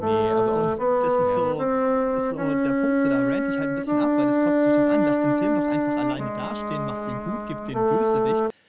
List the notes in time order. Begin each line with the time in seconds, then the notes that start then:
0.00 A3
0.78 B3
1.57 C4
2.36 C#4
3.86 D4
6.18 G#3
7.73 A3